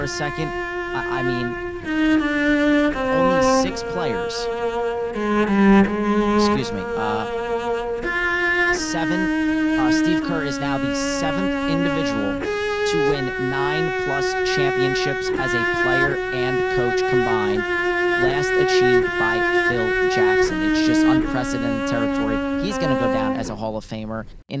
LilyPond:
\new Staff \with { instrumentName = "cello" } { \time 4/4 \tempo 4 = 82 f'2~ f'8 dis'8 d'4 | c'4 ais2 gis8 g8 | gis4 ais2 f'4 | dis'2 cis'2~ |
cis'4 gis'4 fis'2~ | fis'4 f'4 fis'2 | f'4 fis'4 f'4 fis'4 | dis'4 cis'2 c'4 | }